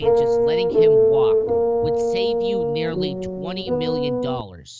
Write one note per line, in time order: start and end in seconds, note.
0.01 0.73 A#3
0.73 1.46 A3
1.47 2.93 A#3
2.94 3.66 F#3
3.66 4.39 B3